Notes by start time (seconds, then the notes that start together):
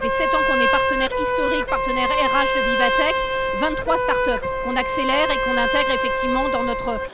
0.00 C5
1.10 B4
1.67 C5
3.85 B4
4.41 C5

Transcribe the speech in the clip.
fait 7 ans qu'on est partenaire historique, partenaire RH de Vivatech, 23 startups qu'on accélère et qu'on intègre effectivement dans notre